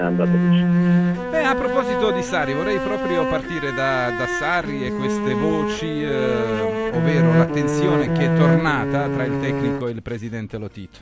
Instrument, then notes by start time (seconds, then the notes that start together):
cello
0.00 F3
1.15 B3
2.28 C4
3.45 F4
4.63 G#3
5.77 A3
6.93 E3
7.48 D3
8.06 E3
8.66 C#3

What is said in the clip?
andato così. Eh, a proposito di Sari, vorrei proprio partire da, da Sarri e queste voci, eh, ovvero la tensione che è tornata tra il tecnico e il presidente Lotito.